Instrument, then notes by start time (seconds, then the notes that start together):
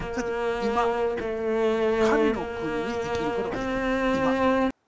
cello
0.00 A#3
1.20 A3
2.34 A#3
3.54 C4